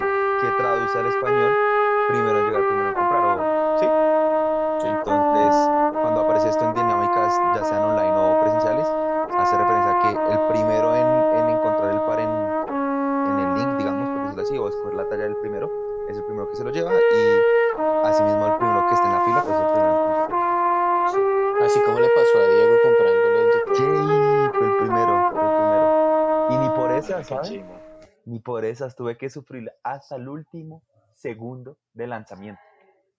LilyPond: \new Staff \with { instrumentName = "trombone" } { \time 4/4 \tempo 4 = 71 g'4. gis'4. g'8 f'8 | dis'2 d'4 dis'4 | f'4 dis'2 f'4 | dis'2. cis'4~ |
cis'4 gis'2. | ais'4 dis'4 f'4 dis'4 | f'4 g'8 gis'8 ais'2 | g'8 gis'8 g'8 f'8 dis'2 | }